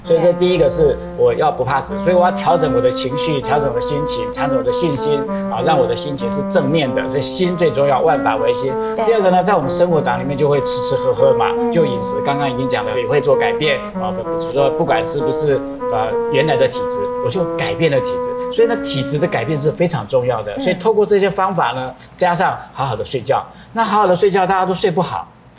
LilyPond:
\new Staff \with { instrumentName = "bassoon" } { \time 4/4 \tempo 4 = 97 f2. g4 | c'4 b8 a8 b4 c'8 b8 | a8 g8 f4 g4 c4 | gis4 cis'8 b8 a8 gis8 fis8 f8 |
fis4 b4 ais4 b4~ | b4. ais8 gis8 fis8 e8 dis8 | e8 dis8 cis8 b8 ais4 b4 | e4 b4 cis'4 gis4 | }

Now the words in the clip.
所以说，第一个是我要不怕死，所以我要调整我的情绪，调整我的心情，调整我的信心啊，让我的心情是正面的。所以心最重要，万法唯心。第二个呢，在我们生活档里面就会吃吃喝喝嘛，就饮食，刚刚已经讲了，也会做改变啊，不，比如说不管是不是呃原来的体质，我就改变了体质。所以呢，体质的改变是非常重要的。所以透过这些方法呢，加上好好的睡觉，那好好的睡觉，大家都睡不好。